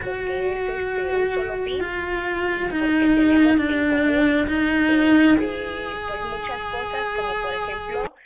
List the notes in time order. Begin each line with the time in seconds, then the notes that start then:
0.01 F#4
1.80 F4
2.70 D#4
3.57 D4
4.47 D#4
5.37 G#4